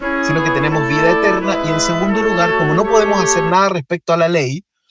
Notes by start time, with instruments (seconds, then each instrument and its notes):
0.00 bassoon C#4, clarinet E4, oboe G#4, flute C#5
0.34 bassoon B3
0.70 bassoon A3, oboe A4
1.05 flute D5
1.41 bassoon G#3, oboe B4, flute E5
2.08 bassoon A3, oboe A4, flute C#5
2.47 clarinet F#4
2.83 clarinet G4, flute A4, oboe C#5